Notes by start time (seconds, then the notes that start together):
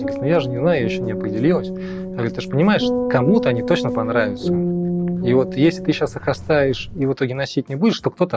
0.00 C#4
0.80 F#3
2.79 B3
4.43 F3
5.20 F#3